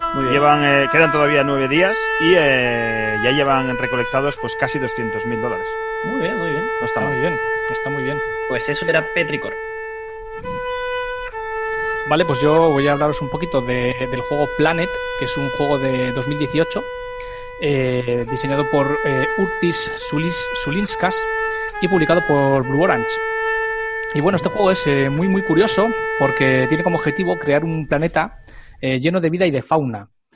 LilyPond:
\new Staff \with { instrumentName = "oboe" } { \time 4/4 \tempo 4 = 69 e'2 a'4 gis'4 | b'4 a'2.~ | a'1 | b'4 a'4 b'8 cis''8 b'4~ |
b'1~ | b'4 a'2 b'4 | a'4 gis'4 a'2 | b'4 a'2. | }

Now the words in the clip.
Muy bien. Llevan, eh, quedan todavía nueve días y eh, ya llevan recolectados pues casi 200 mil dólares. Muy bien, muy bien. No está, está muy bien, está muy bien. Pues eso era Petricor. Vale, pues yo voy a hablaros un poquito de, del juego Planet, que es un juego de 2018, eh, diseñado por eh, Urtis Sulis, Sulinskas y publicado por Blue Orange. Y bueno, este juego es eh, muy, muy curioso porque tiene como objetivo crear un planeta eh, lleno de vida y de fauna.